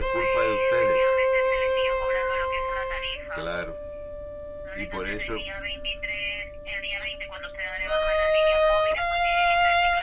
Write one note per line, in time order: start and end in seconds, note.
0.01 3.14 C5
3.14 7.87 D5
7.87 8.92 D#5
8.96 10.01 F5